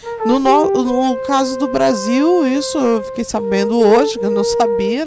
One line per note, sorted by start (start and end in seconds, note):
0.02 0.18 A#4
0.18 0.39 A4
0.44 0.84 G4
0.84 3.34 C5
3.34 3.75 A#4
3.75 4.15 A4
4.15 4.98 A#4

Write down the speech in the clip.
No, no, no caso do Brasil, isso eu fiquei sabendo hoje, que eu não sabia,